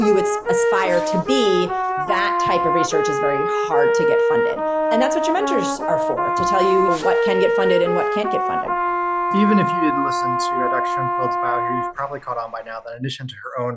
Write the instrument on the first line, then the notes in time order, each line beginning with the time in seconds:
trombone
0.00 G#4
0.45 A#4
0.84 D#4
1.26 G#4
1.68 F#4
2.07 F4
2.90 G#4
3.71 A#4
4.55 D#4
5.38 C#4
5.80 D#4
6.16 F4
7.02 A#4
7.85 G#4
8.23 F#4
8.67 F4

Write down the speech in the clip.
you would aspire to be, that type of research is very hard to get funded. And that's what your mentors are for to tell you what can get funded and what can't get funded. Even if you didn't listen to uh, Dr. Schoenfeld's bio here, you've probably caught on by now that in addition to her own